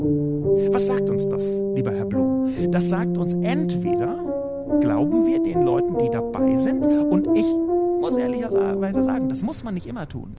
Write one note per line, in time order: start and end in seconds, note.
0.00 0.43 D3
0.43 2.13 G3
2.13 2.55 C4
2.57 3.84 F3
3.84 4.24 F4
4.24 4.67 C#4
4.69 5.09 D4
5.09 5.52 E4
5.54 5.94 F4
5.94 6.36 A#3
6.37 6.79 C4
6.80 7.23 D4
7.26 7.67 E4
7.67 8.09 F4
8.09 8.50 B3
8.50 8.92 G3
8.93 9.36 C4